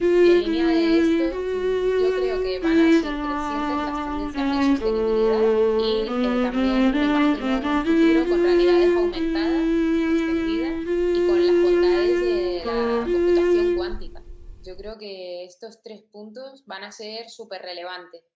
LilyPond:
\new Staff \with { instrumentName = "viola" } { \time 4/4 \tempo 4 = 138 f'4 e'2 fis'4~ | fis'2 e'4 d'4~ | d'2 cis'4 a4~ | a2 b4 c'4 |
d'4 c'8 d'8 e'4 f'4~ | f'4 e'2.~ | e'4 f'2.~ | f'4 ais4 f'2 | }